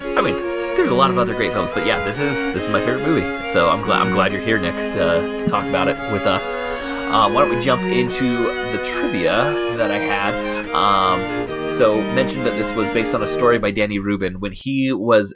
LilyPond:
<<
  \new Staff \with { instrumentName = "violin" } { \time 4/4 \tempo 4 = 141 cis''2. dis''4 | f''4 fis''4 dis''4 f''4~ | f''4 fis''4 dis''2~ | dis''4 f''2. |
fis''4 gis''4 ais''4 fis''4~ | fis''4 gis''2 g''4 | f''8 g''16 gis''16 f''2 dis''4~ | dis''4 f''2 dis''4 | }
  \new Staff \with { instrumentName = "violin" } { \time 4/4 gis'4 ais'2 b'4~ | b'4 ais'4 gis'2 | ais'2 gis'2~ | gis'2 cis''2~ |
cis''4 b'4 ais'4 dis''4~ | dis''2 d''4 ais'4 | c''4 ais'4. gis'8 g'4 | ais'4 c''4 ais'8 gis'8 g'4 | }
  \new Staff \with { instrumentName = "viola" } { \time 4/4 f'2 fis'2 | gis'4 cis'4 dis'4 cis'4~ | cis'2 c'2~ | c'4 cis'4 gis'2 |
cis'4 f'4 fis'2~ | fis'4 f'8 dis'8 f'4 dis'4~ | dis'2 d'4 ais4 | dis'2 d'4 ais4 | }
  \new Staff \with { instrumentName = "cello" } { \time 4/4 cis'4 ais4 fis4 b4 | ais8 gis8 ais4 c'4 cis'4 | ais4 fis4 gis2~ | gis4 cis4 cis'4 b4 |
ais4 gis4 fis4 b4~ | b2 ais4 dis'4 | gis4 ais4 ais,4 dis4 | g4 gis4 ais4 dis4 | }
>>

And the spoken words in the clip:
I mean, there's a lot of other great films, but yeah, this is this is my favorite movie. So I'm glad I'm glad you're here, Nik, to to talk about it with us. Uh, why don't we jump into the trivia that I had? Um, so mentioned that this was based on a story by Danny Rubin when he was